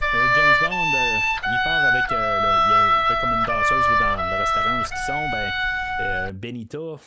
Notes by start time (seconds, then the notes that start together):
0.01 D5
0.70 A5
1.42 F#5
2.08 E5
3.48 D5
4.17 E5
4.91 F#5